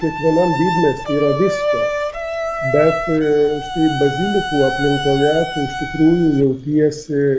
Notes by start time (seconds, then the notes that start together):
0.00 A5
1.05 D5
2.13 E5
3.20 F#5